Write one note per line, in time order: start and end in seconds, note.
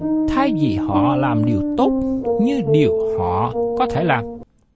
0.00 0.88 D#4
0.91 1.77 D4
1.77 2.21 C4
2.23 2.64 A#3
2.64 3.52 A3
3.52 4.40 A#3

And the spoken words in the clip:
thay vì họ làm điều tốt như điều họ có thể làm.